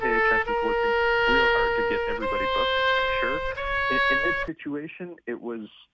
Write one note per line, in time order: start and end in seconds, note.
0.00 0.45 A4
0.46 2.20 A#4
2.20 3.55 C5
3.56 4.45 C#5